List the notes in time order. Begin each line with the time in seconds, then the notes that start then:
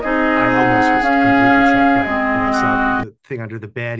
0.00 C4 D#4 G#4 D#5
0.53 F#5
1.01 C#4 F5
2.03 G#3 C4 D#5
2.52 F#4